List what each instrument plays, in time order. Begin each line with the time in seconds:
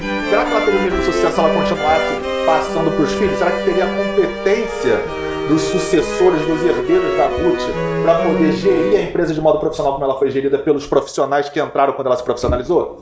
0.00 cello G3, viola D4, violin B4 G5
0.21 cello A3, violin C5
0.42 cello B3, violin D5 F5
0.67 cello G3, violin B4
0.89 cello C4, viola E4, violin G4 E5
1.10 viola F4, violin A4
1.32 cello G3, viola G4, violin B4 D5
1.75 cello B3, violin D5 F5
2.20 cello C4, violin C5 D#5
2.63 cello G3, violin B4 D5
4.20 violin A#4
4.64 cello A#3, viola G#4
5.04 cello D#3, viola G4, violin D#5
5.96 cello G#3, viola G#4, violin B4
6.20 cello A#3
6.38 cello B3, viola F#4
6.84 cello A#3, violin C#5 E5
7.28 cello B3, violin B4 D#5
7.71 cello E3, viola G#4, violin C#5
8.16 cello F#3, viola F#4, violin A#4
8.37 viola E4
8.61 cello B2, viola D#4, violin F#4 B4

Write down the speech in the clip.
será que ela teria o mesmo sucesso se ela continuasse passando para os filhos? Será que teria a competência dos sucessores, dos herdeiros da Gucci, para poder gerir a empresa de modo profissional como ela foi gerida pelos profissionais que entraram quando ela se profissionalizou?